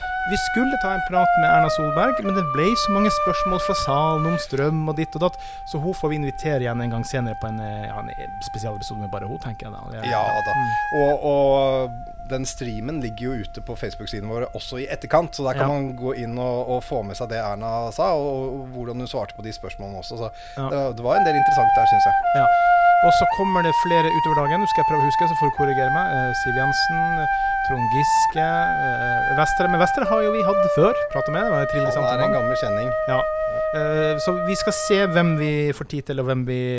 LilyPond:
\new Staff \with { instrumentName = "flute" } { \time 4/4 \tempo 4 = 54 fis''4 f''8 dis''8 d''2 | g''1~ | g''4 gis''4 f''2~ | f''1~ |
f''2. g''4 | f''4 ais''4 a''4 g''4~ | g''4 a''8 g''4. d''4 | dis''1 | }